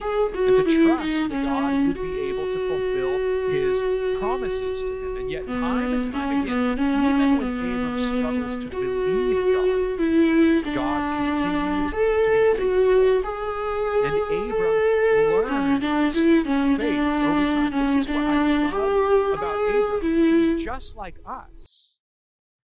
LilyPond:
\new Staff \with { instrumentName = "viola" } { \time 4/4 \tempo 4 = 93 gis'8 fis'8 e'8 dis'8 cis'4 fis'4~ | fis'1~ | fis'8 b4 cis'8 b8 cis'4 b8~ | b4. fis'2 e'8~ |
e'8 d'2 a'4 fis'8~ | fis'8 gis'2 a'4. | cis'8 d'8 e'8 cis'8 d'4. cis'8 | d'4 g'4 gis'4 e'4 | }